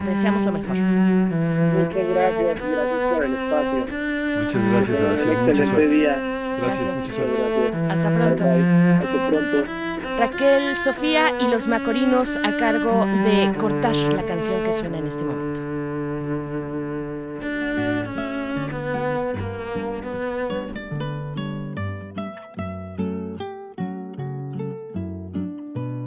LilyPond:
\new Staff \with { instrumentName = "cello" } { \time 4/4 \tempo 4 = 93 g4 fis4 e4 a4 | b4 c'4 d'4 g8 a8 | b8 g8 c'2 a4 | e4 f4 c'8 d'8 e'8 c'8 |
f'4 b4 cis'4 d'4 | g4 d4 a4 d4~ | d2. d'4 | cis'4 b4 ais4 b4 | }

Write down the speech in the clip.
Te deseamos lo mejor. Muchas gracias y gracias por el espacio. Muchas gracias, Horacio. un Mucha excelente suerte. día. Gracias, Gracias. mucha Muchas suerte. gracias. Hasta pronto. Bye, bye. Hasta pronto. Raquel, Sofía y los Macorinos a cargo de cortar la canción que suena en este momento.